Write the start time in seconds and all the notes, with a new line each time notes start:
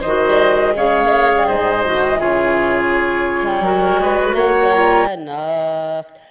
0.00 D#3 F#4 C5 D#5
0.74 C#3 G#4 C#5 F5
1.47 G#2 C5 D#5
1.84 F#4
2.18 C#3 F4 G#4 C#5
3.60 F#3 F#4 A#4
3.98 G#3 B4
4.33 A#3 C#5 F#5
4.72 F4 A#5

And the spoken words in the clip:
Stille Nacht, heilige Nacht.